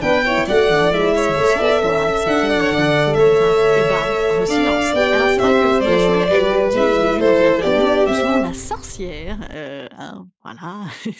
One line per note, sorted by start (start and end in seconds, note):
0.00 0.47 B3
0.00 0.22 D4
0.00 0.24 B4
0.00 0.46 G5
0.24 0.47 E4
0.24 0.47 C#5
0.47 0.91 A3
0.47 0.70 F#4
0.47 1.14 D5
0.47 0.93 F#5
0.71 0.91 D4
0.91 1.36 G#3
0.91 1.34 E4
0.91 2.26 E5
1.15 1.59 C#5
1.34 1.59 A3
1.34 4.92 A4
1.59 1.81 B3
1.59 1.81 D5
1.81 2.26 C#4
1.81 2.49 E5
2.26 2.69 D4
2.26 3.13 F#5
2.49 2.60 D5
2.60 2.71 C#5
2.69 3.14 D3
2.69 3.16 D5
3.13 4.48 A3
3.13 4.48 C#5
3.13 4.47 E5
4.48 4.93 D4
4.48 5.37 D5
4.48 4.94 F5
4.93 5.38 B3
4.93 5.84 G4
4.93 5.38 G5
5.38 5.86 C4
5.38 6.29 C5
5.38 5.80 E5
5.80 6.29 F3
5.80 6.29 A4
5.80 6.70 D5
6.29 6.73 G3
6.29 6.74 G4
6.29 7.18 B4
6.73 7.18 G#3
6.73 7.64 E4
6.73 7.19 E5
7.18 7.64 A3
7.18 7.60 A4
7.18 7.61 C5
7.60 8.08 B3
7.60 8.09 D4
7.60 8.50 G4
7.60 8.06 D5
8.06 8.53 C4
8.06 8.54 C4
8.06 8.50 E5